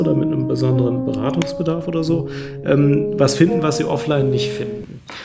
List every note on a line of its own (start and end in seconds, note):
0.00 0.69 D#4
0.71 1.38 C4
1.38 2.07 C#4
2.08 2.77 C#3
2.77 3.46 G#3
3.47 4.13 A#3
4.13 4.82 G#3